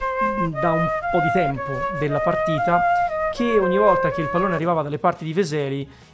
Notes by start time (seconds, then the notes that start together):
0.00 C5
0.53 D#5
1.01 F5
1.55 C#5
2.07 D#5
2.57 F5
3.09 D#5
3.36 C#5
3.61 C5
4.10 C#5